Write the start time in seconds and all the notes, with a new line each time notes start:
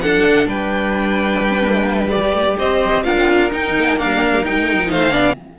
0.00 D4 A4 F#5
0.47 G3 B4 G5
2.10 G4 D5
2.57 C4 C5 D#5
3.03 D4 F4 A#4 F5
3.51 D#4 G5
3.96 A#3 D4 F5
4.42 D#4 G5
4.90 A3 C5 F5
5.10 B3 D4 D5